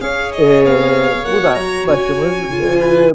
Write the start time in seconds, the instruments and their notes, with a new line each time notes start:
0.00 tuba C#4, viola G#4, oboe C#5, violin F5
0.32 violin D#5
0.64 tuba B3, violin F5
1.24 tuba A#3, viola F#4, violin F#5
1.54 tuba F#3, violin A#5
1.88 tuba C#4, violin G#5
2.48 tuba C#3, viola F4
2.79 oboe B4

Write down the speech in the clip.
E, bu da başımız e,